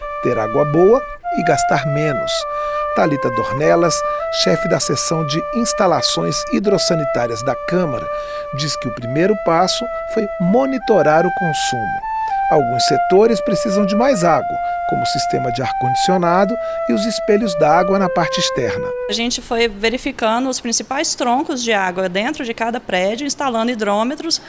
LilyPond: \new Staff \with { instrumentName = "flute" } { \time 4/4 \tempo 4 = 100 d''2 f''4 e''4 | d''4 c''4 d''4 e''4 | d''2. e''4 | d''2. e''4~ |
e''2 g''2 | a''8 g''8 f''4 d''4. dis''8 | f''2 g''4 e''4~ | e''4 d''4 c''4 b'4 | }